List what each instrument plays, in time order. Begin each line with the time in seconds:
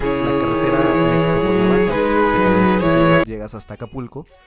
0.00 cello C#3, viola E4, violin G#4 C#5
0.48 cello D#3
0.94 cello E3
1.41 cello F#3
1.87 cello G#3, viola D#4, violin B4
2.37 cello F#3
2.79 cello E3, viola E4, violin C#5